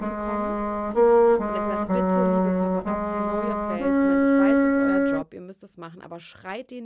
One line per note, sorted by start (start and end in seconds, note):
0.00 0.94 G#3
0.94 1.38 A#3
1.38 1.86 G#3
1.87 2.83 F#3
2.84 3.78 G#3
3.78 5.21 C#4